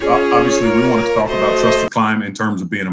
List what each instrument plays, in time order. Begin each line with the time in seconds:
0.00 cello C#4, viola F4, violin G#4 C#5
0.62 cello A#3, violin A#4
1.25 cello A3, viola F#4, violin C5 D#5